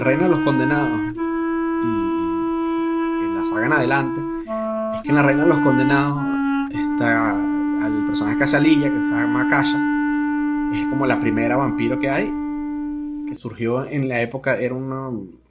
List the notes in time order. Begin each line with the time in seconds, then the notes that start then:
0.00 D#4
1.15 E4
4.45 A3
5.04 D4
6.13 C#4
6.70 D4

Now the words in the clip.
reino de los condenados y, y- y la saga en adelante, es que en la reina de los condenados está al personaje que hace Alilla, que se llama Kasha, es como la primera vampiro que hay, que surgió en la época, era una,